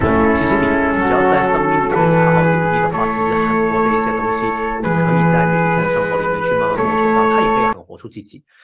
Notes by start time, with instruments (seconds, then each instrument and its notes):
0.00 double bass A3, saxophone C#4, flute E4, trumpet A4
0.48 double bass G#3
0.95 double bass F#3, flute F#4
1.48 flute A4
1.91 double bass E3, saxophone E4, trumpet B4
2.42 flute G#4
2.91 double bass A3, flute A4, trumpet C#5
4.82 double bass E3, flute G#4, trumpet B4
5.80 double bass G#3, flute B4
6.76 double bass A3, flute A4, trumpet C#5